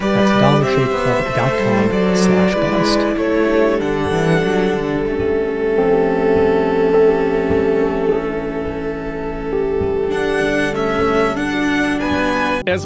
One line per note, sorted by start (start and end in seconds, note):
0.00 0.61 G3
0.00 1.25 G4
0.00 0.61 B4
0.00 0.62 D5
0.62 0.92 C4
0.62 2.50 C5
0.62 1.89 E5
0.92 1.23 B3
1.25 1.58 A3
1.25 2.52 A4
1.58 1.90 G3
1.91 2.53 F#3
1.91 3.17 D5
2.50 3.16 G#3
2.50 3.79 E4
2.50 3.13 B4
3.17 3.80 A3
3.17 11.99 A4
3.17 3.80 C#5
3.79 4.10 D3
3.79 5.06 D4
3.79 5.05 F#5
4.10 4.42 E3
4.43 4.73 F#3
4.73 5.05 D3
5.05 10.11 A3
5.05 10.08 C#4
5.05 10.10 E5
10.08 10.71 D4
10.08 10.74 D4
10.08 10.74 F#5
10.72 11.35 A3
10.72 11.36 C#4
10.72 11.36 E5
11.35 12.61 D4
11.35 11.99 D4
11.35 11.99 F#5
11.99 12.62 B3
11.99 12.62 B4
11.99 12.62 G#5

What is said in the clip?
That's dollarshaveclub.com slash best. As